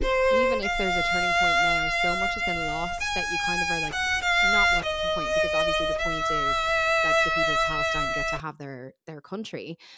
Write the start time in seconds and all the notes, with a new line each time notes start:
0.02 C5
0.62 F5
3.00 G#5
3.92 F#5
4.21 F5
4.82 D#5
5.98 E5